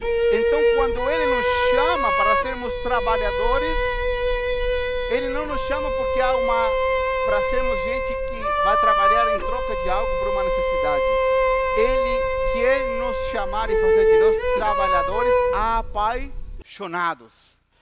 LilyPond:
\new Staff \with { instrumentName = "viola" } { \time 4/4 \tempo 4 = 123 ais'2 b'2 | cis''4 b'2.~ | b'2.~ b'16 c''8.~ | c''1~ |
c''4~ c''16 d''2 c''8.~ | c''1~ | c''1 | a'4. b'8 cis''4 b'4 | }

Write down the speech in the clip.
Então, quando Ele nos chama para sermos trabalhadores, Ele não nos chama porque há uma para sermos gente que vai trabalhar em troca de algo por uma necessidade. Ele quer nos chamar e fazer de nós trabalhadores apaixonados.